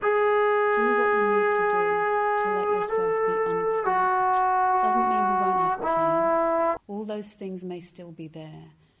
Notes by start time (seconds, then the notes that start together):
0.01 G#4
2.89 A4
3.85 F#4
5.82 E4